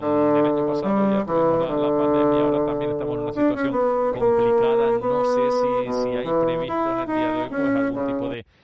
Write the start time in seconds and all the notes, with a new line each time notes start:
0.00 D3
0.83 G3
1.26 E3
1.66 D3
3.34 D4
3.54 C#4
3.71 B3
4.19 A#3
5.00 B3
5.83 B2
6.24 E3
6.67 E4
7.06 D#4
7.50 C#4
7.93 C#3